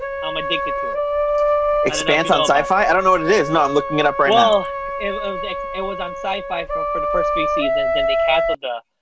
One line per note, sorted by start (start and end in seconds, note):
0.00 0.94 C#5
0.94 1.89 D5
1.92 6.68 C#5
6.68 7.61 D5
7.61 8.55 E5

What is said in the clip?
I'm addicted to it. don't know if Expanse on know about it. sci-fi. I don't know what it is. No, I'm looking it up right now. well, it, it was it was on Syfy for, for the first three seasons. Then they canceled the